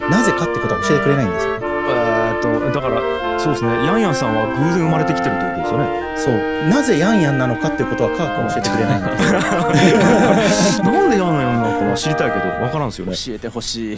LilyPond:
<<
  \new Staff \with { instrumentName = "flute" } { \time 4/4 \tempo 4 = 150 d''2 e''2 | d''2. e''4 | f''4 g''2. | f''2. g''4~ |
g''1~ | g''8 f''4 g''8 f''8 dis''8 d''8 f''8~ | f''4 g''4 gis''4 g''4 | f''2 dis''2 | }
  \new Staff \with { instrumentName = "oboe" } { \time 4/4 a'4 d''2 cis''4 | a'2~ a'8 b'8 c''4~ | c''4 d''4 c''4. ais'8 | a'2 ais'2~ |
ais'2.~ ais'8 c''8~ | c''4. b'4 g'4 c''8 | ais'2 c''4 g'4 | c''4 ais'8 gis'8 g'2 | }
  \new Staff \with { instrumentName = "clarinet" } { \time 4/4 f'2 ais'4 a'8 g'8 | f'2. g'4 | f'2~ f'8 d'8 e'4 | c'2 f'4~ f'16 dis'8.~ |
dis'1~ | dis'4. d'4 dis'4. | d'4 dis'2.~ | dis'4 d'4 ais2 | }
  \new Staff \with { instrumentName = "bassoon" } { \time 4/4 d'8 c'8 ais8 a8 g4 a4 | d2 d'4 c'8 ais8 | a4 ais4 c'4 c4 | f2 d4 dis4~ |
dis4. dis'4. d'8 c'8 | ais8 gis4 g4 c'8 ais8 gis8 | ais4 dis'8 d'8 c'4 ais4 | gis4 ais4 dis2 | }
>>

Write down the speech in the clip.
なぜかってことは教えてくれないんですよね。えーっとだからそうですね。ヤンヤンさんは偶然生まれてきてるってことですよね。そう。なぜヤンヤンなのかっていうことは科学は教えてくれないんです。よ なんでヤンヤンなのかな知りたいけど分からんですよね。教えてほしい。